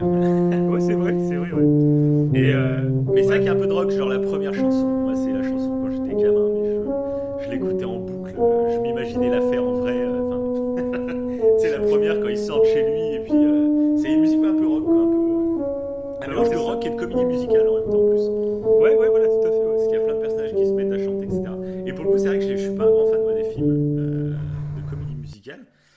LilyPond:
\new Staff \with { instrumentName = "tuba" } { \time 4/4 \tempo 4 = 79 f2 d4 c4 | g2 c'2 | gis4 cis'4 fis4 ais4 | b2. a8 gis8~ |
gis8 a4 d'4 dis'4 e'8~ | e'8 cis'4 ais4 b8 a8 gis8~ | gis8 a2~ a8 g4 | fis4 g4 a4 d4 | }